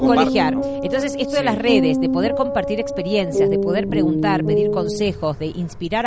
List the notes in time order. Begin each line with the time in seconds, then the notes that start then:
0.00 C4
0.55 C#4
1.66 C4
2.22 C#4
3.33 G3
3.89 D#3
4.44 G#3